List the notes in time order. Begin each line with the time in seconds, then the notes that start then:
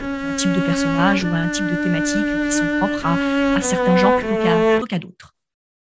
0.00 C#4
1.21 D4
3.02 C#4
3.61 B3
4.21 A3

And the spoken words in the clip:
un type de personnage ou un type de thématique qui sont propres à, certains genres plutôt qu'à plutôt qu'à d'autres.